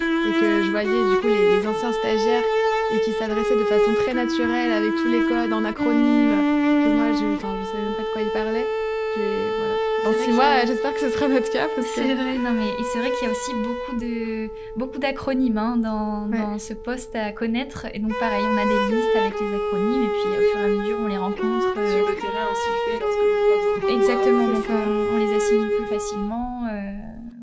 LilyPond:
\new Staff \with { instrumentName = "violin" } { \time 4/4 \tempo 4 = 73 e'4 fis'8 gis'8 a'2 | gis'4 e'2 d'4~ | d'4 a'2.~ | a'2. b'4~ |
b'4 a'2.~ | a'2 b'4 a'8 gis'8~ | gis'2 fis'8 gis'8 ais'4 | gis'4 g'4 gis'2 | }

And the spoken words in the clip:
et que je voyais du coup les, les anciens stagiaires et qui s'adressaient de façon très naturelle avec tous les codes en acronyme que moi je enfin je savais même pas de quoi ils parlaient. J'ai voilà. Dans six mois j'espère que ce sera notre cas parce c'est vrai non mais c'est vrai qu'il y a aussi beaucoup de beaucoup d'acronymes hein, dans, dans ce poste à connaître. Et donc pareil on a des listes avec les acronymes et puis au fur et à mesure on les rencontre euh, sur le terrain on s'y fait lorsque l'on croise dans le couloir exactement donc on, on, les assimile plus facilement euh,